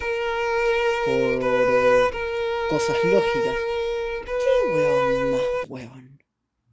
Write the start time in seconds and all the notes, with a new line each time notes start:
0.00 A#4
1.41 B4
2.11 A#4
4.26 B4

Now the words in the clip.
por eh, cosas lógicas. ¿Qué hueón más hueón?